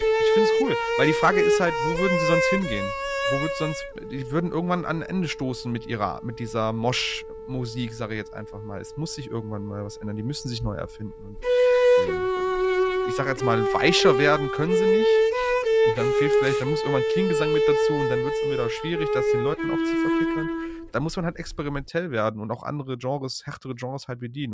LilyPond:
\new Staff \with { instrumentName = "violin" } { \time 4/4 \tempo 4 = 92 a'4 ais'4 gis'8 ais'8 c''4 | cis''2 a'2~ | a'1~ | a'1~ |
a'4. b'4 fis'4.~ | fis'8 g'2 a'4 b'8 | a'8 gis'4 a'2~ a'8~ | a'4 gis'4 e'2 | }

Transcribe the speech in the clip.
Ich finde es cool, weil die Frage ist halt, wo würden sie sonst hingehen? Wo wird sonst, die würden irgendwann an ein Ende stoßen mit ihrer, mit dieser Mosch-Musik, sage ich jetzt einfach mal. Es muss sich irgendwann mal was ändern. Die müssen sich neu erfinden. Und Mhm. ich sage jetzt mal, weicher werden können sie nicht. Und dann fehlt vielleicht, dann muss irgendwann Klingesang mit dazu und dann wird es wieder schwierig, das den Leuten auch zu verklickern. Da muss man halt experimentell werden und auch andere Genres, härtere Genres halt bedienen.